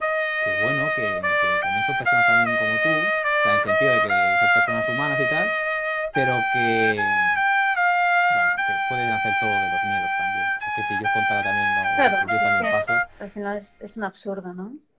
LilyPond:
\new Staff \with { instrumentName = "trumpet" } { \time 4/4 \tempo 4 = 147 dis''2. d''4 | g''4 f''4 dis''2 | d''4 dis''4 f''4. dis''8~ | dis''2. g''4~ |
g''4 gis''4 g''4 f''4~ | f''4 g''2.~ | g''2 gis''4 g''4 | gis''4 g''4 f''4 dis''8 f''8 | }